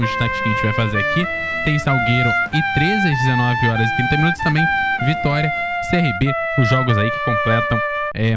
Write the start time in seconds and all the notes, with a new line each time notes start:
0.01 C5
0.93 D5
1.22 E5
1.87 F5
2.51 G5
3.11 A5
3.74 G5
4.38 A5
4.56 G5
4.98 F5
6.25 E5
6.88 D5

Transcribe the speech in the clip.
os destaques que a gente vai fazer aqui. Tem Salgueiro e 13 às 19 horas e 30 minutos também. Vitória, CRB, os jogos aí que completam é,